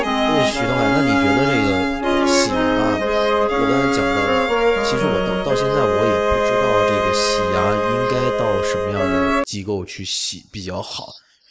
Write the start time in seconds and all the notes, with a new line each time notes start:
0.00 G#3 C4 G#4 D#5
0.51 C#3 C#4 F5
2.00 C#4 F4 D#5
2.23 C#5
2.47 C4 D#4 D#5
2.99 G#3 G#4 C5
3.48 C#4 C#5 F5
4.25 C4
4.47 A#3 A#4
4.75 G#3
4.99 F#3 D#5
5.46 G#3 G#4 C5
8.95 C#4 C#5 E5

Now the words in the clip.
呃，许东海，那你觉得这个呃洗牙，我刚才讲到了，其实我到到现在我也不知道这个洗牙应该到什么样的机构去洗比较好。